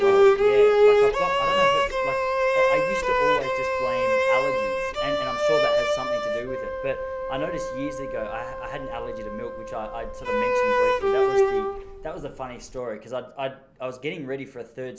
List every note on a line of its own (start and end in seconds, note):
0.00 0.38 G4
0.38 1.13 G#4
1.13 1.89 C#5
1.91 3.02 C5
3.02 3.40 B4
3.41 4.93 C5
4.94 6.46 D5
6.46 10.25 C5
10.25 11.00 B4
11.00 11.76 G4